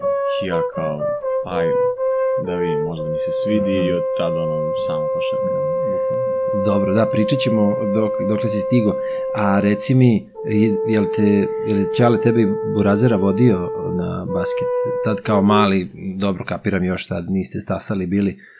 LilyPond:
\new Staff \with { instrumentName = "horn" } { \time 4/4 \tempo 4 = 122 cis''4 b'8 cis''8 d''8 c''8 b'4 | c''4 a'4 c''2~ | c''1~ | c''1~ |
c''1~ | c''4 a'2.~ | a'1~ | a'4 b'2 a'8 g'8 | }